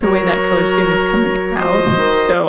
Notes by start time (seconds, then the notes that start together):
0.01 F#3 F#4 A#4 C#5
1.57 F3 C5 D#5
1.96 D#3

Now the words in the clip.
the way that color scheme is coming out. So